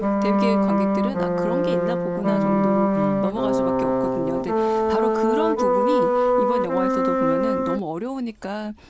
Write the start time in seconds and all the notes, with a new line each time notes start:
0.00 G3
1.13 F3
2.22 G3
3.34 C3
4.46 A3
5.55 B3
6.67 C4